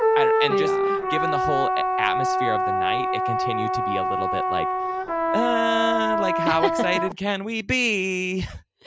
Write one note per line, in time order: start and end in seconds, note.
0.00 0.49 A4
0.49 1.00 G4
1.01 5.07 F#4
5.07 7.10 E4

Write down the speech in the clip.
And just yeah. given the whole atmosphere of the night, it continued to be a little bit like, uh, like how excited can we be?